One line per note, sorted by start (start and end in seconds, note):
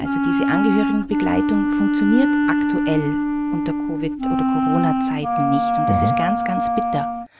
0.00 1.03 C#4
1.09 4.17 D4
4.17 5.20 C4
5.20 7.26 A#3